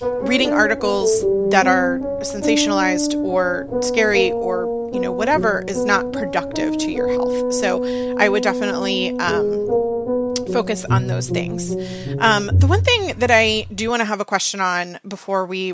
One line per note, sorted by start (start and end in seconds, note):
0.01 0.21 B3
0.21 0.41 C#4
0.44 0.61 D4
0.61 0.80 C#4
0.80 0.99 B3
0.99 1.20 A3
1.21 1.60 G3
1.60 2.00 C4
2.00 2.40 C#4
2.41 3.28 D4
3.28 3.68 C#4
3.71 4.11 B3
4.13 4.92 A#3
4.92 5.32 B3
5.35 5.73 F#3
5.73 6.12 B3
6.12 6.52 C#4
6.53 6.93 D#4
6.94 9.26 B3
9.27 9.67 G#3
9.68 10.06 A#3
10.06 10.46 B3
10.46 10.86 F#3
10.88 11.28 B2
11.28 11.68 F3
11.68 12.05 F#3
12.05 12.45 C#3
12.49 12.89 F#2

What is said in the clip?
reading articles that are sensationalized or scary or, you know, whatever is not productive to your health. So I would definitely, um, focus on those things. Um, the one thing that I do want to have a question on before we